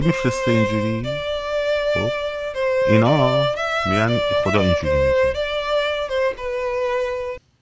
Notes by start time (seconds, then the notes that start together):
0.01 C5
1.03 D5
2.54 C5
3.05 D5
3.55 E5
4.07 D5
4.45 E5
4.57 D5
4.83 C5
5.34 D5
6.08 C5
6.37 B4